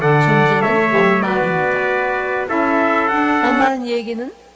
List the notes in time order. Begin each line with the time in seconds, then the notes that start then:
0.00 D3 A4 D5 F#5
0.61 A3 C#5 E5
0.89 G4
1.22 B3 F#4 B4 D5
2.47 C#4 E4 A4 E5
3.07 D4 F#5
3.40 C#4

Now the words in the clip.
존재는 엄마입니다. 엄마는 얘기는